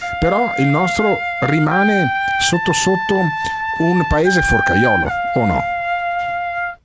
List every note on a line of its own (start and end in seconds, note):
0.00 1.69 F5
1.70 2.52 G5
2.52 4.21 A5
4.23 5.06 G5
5.06 6.75 F5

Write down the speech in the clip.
però il nostro rimane sotto sotto un paese forcaiolo, o no?